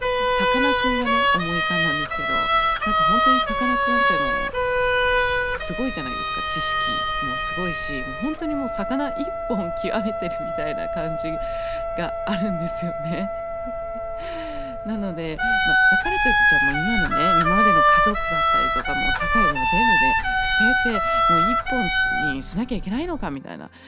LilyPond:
\new Staff \with { instrumentName = "oboe" } { \time 4/4 \tempo 4 = 86 b'4. cis''8 dis''4 e''4 | dis''4 cis''4. b'4. | dis''1 | e''1~ |
e''1~ | e''2 fis''4 gis''4 | fis''8 e''8 d''4 e''4 fis''8 d''8 | a''4 fis''4 e''4 fis''4 | }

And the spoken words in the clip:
さかなクンがね思い浮かんだんですけどなんか本当にさかなクンってもうすごいじゃないですか知識もすごいしもう本当にもう魚一本極めてるみたいな感じがあるんですよね。なので、まあ、だからといってじゃあもう今のね今までの家族だったりとかもう社会をもう全部ね捨ててもう一本にしなきゃいけないのかみたいな